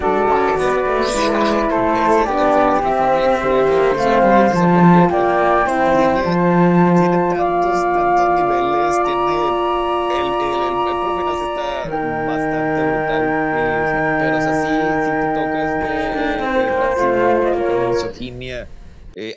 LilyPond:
<<
  \new Staff \with { instrumentName = "flute" } { \time 4/4 \tempo 4 = 106 d''2. c''4 | d''4 e''2 f''4 | a''4 g''2 a''4~ | a''4 f''2. |
ais''1~ | ais''4 g''2.~ | g''1~ | g''2 f''8. dis''16 cis''4 | }
  \new Staff \with { instrumentName = "flute" } { \time 4/4 a'4 b'2 a'4 | g'2 c''2~ | c''4 d''4 c''2~ | c''4 d''2.~ |
d''1~ | d''4 ais'2.~ | ais'1~ | ais'4 c''2 ais'4 | }
  \new Staff \with { instrumentName = "horn" } { \time 4/4 fis'2 e'2 | d'4 c'4 g'4 c'4 | f'2 e'4 f'4~ | f'1~ |
f'1~ | f'4 dis'2.~ | dis'1~ | dis'2 f'2 | }
  \new Staff \with { instrumentName = "cello" } { \time 4/4 d'8 cis'8 b8 a8 gis4 a4 | b4 c'4. ais8 a8 g8 | f4 ais4 c'4 f4~ | f4 ais2.~ |
ais1~ | ais4 dis2.~ | dis1 | dis'8 d'8 c'8 ais8 a4 ais4 | }
>>